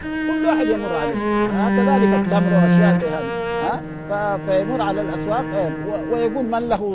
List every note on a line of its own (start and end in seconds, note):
0.01 0.75 D#4
0.75 1.12 A#3
1.13 1.49 G#3
1.49 2.24 G3
2.25 3.00 F3
3.01 3.72 A#3
3.72 6.72 D#3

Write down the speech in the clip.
كل واحد يمر عليه. كذلك التمر وأشياء زي هذه. ها فيمر على الأسواق آه، ويقول من له